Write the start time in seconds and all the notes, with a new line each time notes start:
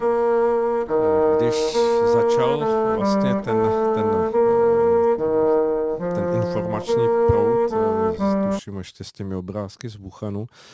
0.00 A#3
0.87 D#3
1.72 A#3
2.59 A3
2.98 G3
3.46 A3
4.31 A#3
5.17 D#3
5.98 F3
6.86 A#3
7.69 A3
8.18 G3